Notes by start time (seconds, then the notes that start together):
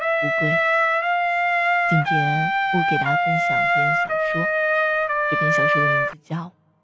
0.00 E5
1.02 F5
2.04 G5
3.05 F5
4.09 D#5
5.08 D5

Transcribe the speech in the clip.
乌龟。今天我给大家分享篇小说，这篇小说的名字叫